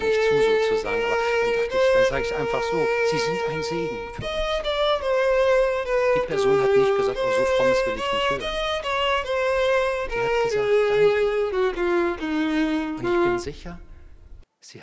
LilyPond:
\new Staff \with { instrumentName = "violin" } { \time 4/4 \tempo 4 = 143 a'2 ais'2 | c''4 ais'2.~ | ais'2 dis''4 d''4 | c''2 b'4 g'4~ |
g'4 c''2 cis''4 | dis''4 cis''4 c''2 | ais'4 gis'2~ gis'8 fis'8 | f'4 dis'2 f'4 | }